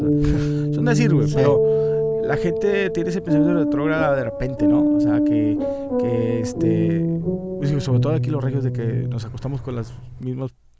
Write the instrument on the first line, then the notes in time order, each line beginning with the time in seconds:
tuba
0.00 D3
1.32 A3
3.27 D4
3.96 C#4
4.57 D4
5.58 C#4
5.89 B3
6.55 E3
7.24 F#3
7.90 B2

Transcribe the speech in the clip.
O sea, son decir, güey, pero la gente tiene ese pensamiento retrógrado de repente, ¿no? O sea, que, que este, sobre todo aquí los regios de que nos acostamos con los mismos